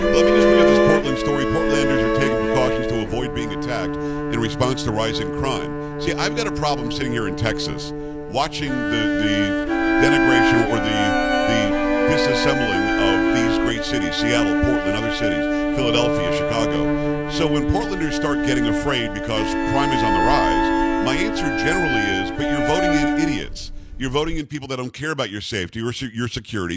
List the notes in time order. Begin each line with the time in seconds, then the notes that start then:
0.00 G#3 F4 B4 D5
1.01 A3 E4 A4 C#5
3.06 D3 D4 F#5
8.66 D4
9.67 C#4 E4 G5
10.66 C4 D4 F#5
11.70 B3 B4 G5
12.70 C#4 E4 A4
13.74 D4 F#5
15.76 D3
17.82 D4
19.32 C#4 E4 A5
21.35 G5
22.35 D4 F#5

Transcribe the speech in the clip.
Let me just bring up this Portland story. Portlanders are taking precautions to avoid being attacked in response to rising crime. See, I've got a problem sitting here in Texas watching the the denigration or the the disassembling of these great cities Seattle, Portland, other cities, Philadelphia, Chicago. So when Portlanders start getting afraid because crime is on the rise, my answer generally is, but you're voting in idiots. You're voting in people that don't care about your safety or your security.